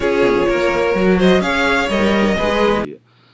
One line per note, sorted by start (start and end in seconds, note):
0.00 0.47 C#4
0.00 0.94 F4
0.00 0.48 G#4
0.00 1.18 C#5
0.48 0.94 A#3
0.48 1.18 A#4
0.94 1.40 F#3
0.94 1.41 F#4
1.18 1.41 C5
1.18 1.41 D#5
1.40 1.88 C#4
1.40 1.89 G#4
1.40 2.36 C#5
1.40 1.89 F5
1.89 2.36 G3
1.89 2.37 A#4
1.89 2.85 D#5
2.36 2.85 G#3
2.36 2.85 G#4
2.36 2.84 B4